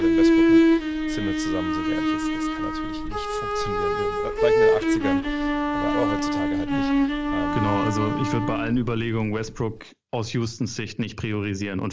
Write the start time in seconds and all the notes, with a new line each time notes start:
0.00 E4
0.80 D#4
3.11 G#4
4.37 A4
4.81 E4
5.00 C#4
5.23 D4
6.67 C#4
7.08 D4